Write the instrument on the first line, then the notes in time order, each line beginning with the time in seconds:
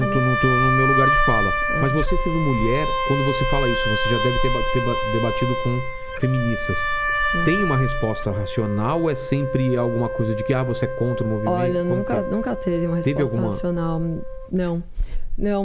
oboe
0.00 D5
2.06 C5
6.21 D5
8.26 C5